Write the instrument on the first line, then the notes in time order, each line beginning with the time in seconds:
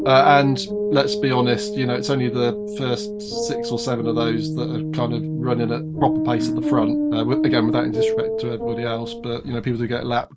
tuba
0.00 G3
0.66 G#3
3.31 A#3
3.97 D#3
5.96 D#4
6.61 D4
7.26 D#4
7.93 A3
8.59 A#3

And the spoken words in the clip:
Uh, and let's be honest, you know, it's only the first six or seven of those that are kind of running at proper pace mm. at the mm. front. Uh, again, without any disrespect to everybody else, but you know, people do get lapped